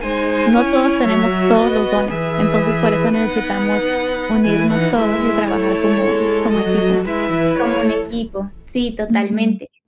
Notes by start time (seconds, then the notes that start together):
0.00 G#3 D#4 C5 G#5
0.52 C#4 E4 C#5
1.03 F#3 F#4 E5
1.55 B3 B4 D#5
2.07 E3 G#4 E5
3.11 B3 D#4 F#5
4.42 E3 E4 G#5
4.69 D#4 F#5
4.95 G#3 E4 E5
5.46 A3 A4 C#5
6.01 G#3
6.50 F#3 F#4 D#5
7.04 G#3 E4 B4 E5
7.29 E3
7.55 A3 C#5
7.82 A4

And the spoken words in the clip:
no todos tenemos todos los dones. Entonces, por eso necesitamos unirnos todos y trabajar como, como equipo. Como un equipo, sí, totalmente.